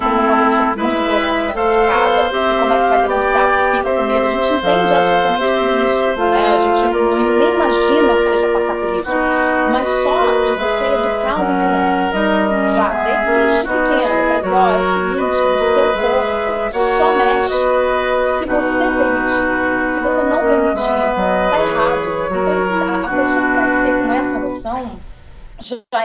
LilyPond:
<<
  \new Staff \with { instrumentName = "flute" } { \time 4/4 \tempo 4 = 78 a'4 e''4 f''4 e''8 f''8 | g''4 e''4 f''4 e''4 | f''4 d''2~ d''8. dis''16~ | dis''4.~ dis''16 e''4 fis''4 dis''16~ |
dis''8. e''4 dis''4 cis''4 dis''16~ | dis''8. e''4 fis''4 dis''4~ dis''16 | b'2 dis''4 e''8 dis''8 | cis''2 b'2 | }
  \new Staff \with { instrumentName = "oboe" } { \time 4/4 e'4 b'4 c''2 | d''4 c''2.~ | c''4 ais'2~ ais'8. fis'16~ | fis'8. b'2 ais'4~ ais'16~ |
ais'8. gis'4 fis'8 gis'8 ais'4 b'16~ | b'4.~ b'16 cis''4 b'4~ b'16 | fis'2. b'4~ | b'4 ais'4 fis'2 | }
  \new Staff \with { instrumentName = "clarinet" } { \time 4/4 c'4 e'4 a'4 g'4~ | g'2 a'4 g'4 | f'2.~ f'8. dis'16~ | dis'8. fis'4 gis'4 cis'4 dis'16~ |
dis'16 cis'8 b8 cis'8 dis'8 e'8 fis'4~ fis'16~ | fis'8. gis'4 fis'2~ fis'16 | dis'2~ dis'8 cis'8 b4 | gis'4 fis'8 e'8 d'2 | }
  \new Staff \with { instrumentName = "bassoon" } { \time 4/4 a4 gis4 a8 b8 c'4 | b4 c'4 f4 c'4 | a4 ais2~ ais8. b16~ | b4~ b16 ais8 gis4 fis4 g16~ |
g8. gis8 ais8 b4 fis4 b16~ | b16 ais8 gis4 ais4 b4~ b16 | b,2 b8 ais8 gis8 fis8 | e4 fis4 b,2 | }
>>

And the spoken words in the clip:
tem um agressor muito violento dentro de casa e como é que vai denunciar porque fica com medo. A gente entende absolutamente tudo isso, né? A gente não, nem imagina o que seja passar por isso. Mas só de você educar uma criança já desde pequeno para dizer, ó, é o seguinte, no seu corpo só mexe se você permitir. Se você não permitir, tá errado. Então, a, a pessoa crescer com essa noção já